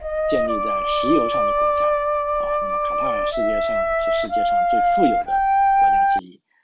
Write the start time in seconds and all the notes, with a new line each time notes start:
0.00 D#5
0.47 D5
3.31 E5
4.29 F5
5.25 G5